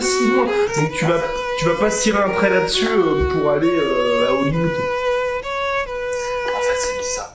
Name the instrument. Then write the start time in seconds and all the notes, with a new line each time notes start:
violin
0.01 F#4
0.46 G#4
0.67 A#4
0.89 B4
2.26 A#4
2.73 F#4
3.62 C#5
4.51 B4
5.43 C#5
5.85 B4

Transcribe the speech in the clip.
si loin. Donc tu vas, tu vas pas tirer un trait là-dessus euh, pour aller euh, à Hollywood. En fait, c'est bizarre